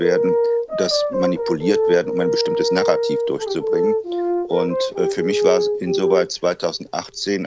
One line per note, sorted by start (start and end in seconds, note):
0.00 0.67 A#4
0.69 0.90 D#5
0.90 1.12 D5
1.12 1.35 C5
1.35 1.58 A#4
1.60 2.02 A4
2.02 3.37 A#4
3.38 3.46 A4
3.46 3.57 G4
3.60 4.04 A4
4.04 4.48 F4
4.48 4.69 A#4
4.69 4.91 C5
4.94 5.15 G4
5.15 5.82 G#4
5.85 6.30 G4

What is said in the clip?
werden, dass manipuliert werden, um ein bestimmtes Narrativ durchzubringen. Und äh, für mich war es insoweit 2018